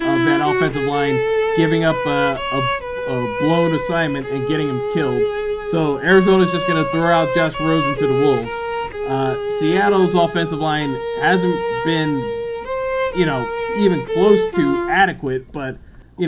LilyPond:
\new Staff \with { instrumentName = "violin" } { \time 4/4 \tempo 4 = 128 e'4 fis'8 gis'8 a'2 | b'4 cis''4 b'2~ | b'4 gis'2.~ | gis'4 cis''2 c''4 |
cis''4 gis'4 ais'4 gis'4~ | gis'2. ais'4~ | ais'2. c''4 | ais'2 a'4 f'4 | }